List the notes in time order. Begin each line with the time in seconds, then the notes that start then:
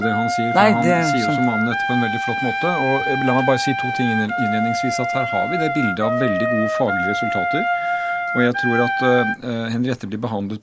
0.00 F5
1.70 G5
4.28 F5
6.00 D#5
6.86 F5
8.53 G5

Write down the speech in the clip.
av det han sier, for Nei, han det sier jo som vanlig dette på en veldig flott måte. og La meg bare si to ting innledningsvis. at Her har vi det bildet av veldig gode faglige resultater. Og jeg tror at uh, Henriette blir behandlet